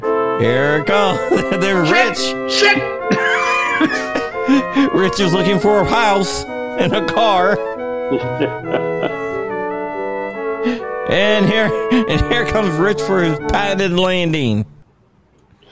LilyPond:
<<
  \new Staff \with { instrumentName = "trumpet" } { \time 4/4 \tempo 4 = 139 a'4 e''4 f''8 e''4. | f''4 e''2 f''4 | cis''4 dis''4 f''8 dis''8 cis''4 | dis''4 f''4. fis''4. |
gis''4 fis''8 gis''16 a''16 fis''2 | e''2 d''8 e''4.~ | e''4 d''2 cis''4 | d''2 e''4 fis''4 | }
  \new Staff \with { instrumentName = "horn" } { \time 4/4 e'4 b'4 c''2~ | c''8 b'8 c''2.~ | c''8 ais'8 a'8 ais'8 c''4 ais'4 | gis'2. b'4~ |
b'4 cis''4 b'4. a'8 | gis'4 a'2 b'4 | a'4 b'2 a'4~ | a'1 | }
  \new Staff \with { instrumentName = "trombone" } { \time 4/4 c'4 e'4 a'4 g'4 | f'4 g'2 f'4~ | f'4 fis'4 f'2 | dis'4 cis'2 dis'4 |
e'2. dis'4 | b4 cis'4 d'2 | cis'4 fis'4 e'2 | fis'2 cis'4 a4 | }
  \new Staff \with { instrumentName = "tuba" } { \time 4/4 a4 gis4 a8 b8 c'4 | d'4 c'4. ais8 a4 | ais8 cis'8 c'8 ais8 a8 f8 ais4 | c'4 cis'2 b4 |
e'4 a4 b4 b,4 | e4 a8 g8 fis4 g4 | a2 gis4 a4 | d2 a4 d4 | }
>>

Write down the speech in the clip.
Here it comes. There's Rich. shit. Rich is looking for a house and a car. and here and here comes Rich for his patented landing.